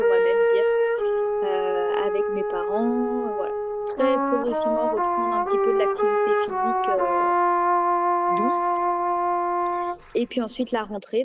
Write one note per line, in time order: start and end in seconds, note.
0.00 0.97 A#4
0.97 3.96 G#4
3.96 4.46 C#4
4.46 4.96 D#4
4.96 5.46 F4
5.46 5.96 G4
5.97 6.47 G#4
6.48 6.98 F#4
6.98 9.98 F4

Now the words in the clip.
on va même dire, avec mes parents. voilà. Très progressivement reprendre un petit peu de l'activité physique douce. Et puis ensuite la rentrée.